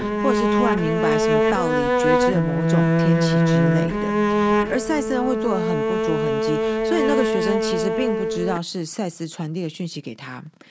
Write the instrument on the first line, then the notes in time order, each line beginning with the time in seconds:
cello
0.00 G#3
0.78 A3
1.54 B3
2.33 E3
3.91 G#3
4.66 A3